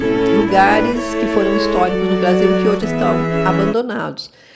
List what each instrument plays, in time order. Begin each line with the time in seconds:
0.00 cello A2, viola C#4, violin E4 A4
0.46 viola D4, violin B4
0.93 cello A3, viola E4, violin A4 C#5
1.42 cello G#3
1.86 cello F#3, viola F#4, violin D5
2.81 cello E3, viola B3, violin G#4 E5
3.30 viola C#4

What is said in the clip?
lugares que foram históricos no Brasil e que hoje estão abandonados.